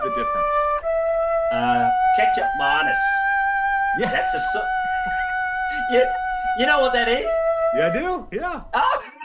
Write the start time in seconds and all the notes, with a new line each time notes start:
0.00 D5
0.82 E5
1.60 F#5
2.40 G5
3.99 F#5
7.22 E5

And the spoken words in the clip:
the difference? Uh, kecap manis. Yes. That's a so- you, you know what that is? Yeah, I do. Yeah. Oh,